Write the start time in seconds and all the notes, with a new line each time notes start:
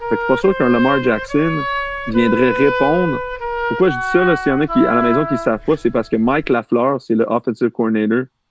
0.00 A#4
0.42 C5
1.28 C#5
2.13 B4
3.39 A#4
3.86 F#4
4.67 E4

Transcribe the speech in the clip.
Fait que je suis pas sûr qu'un Lamar Jackson viendrait répondre pourquoi je dis ça, s'il y en a qui, à la maison qui ne savent pas, c'est parce que Mike Lafleur, c'est le offensive coordinator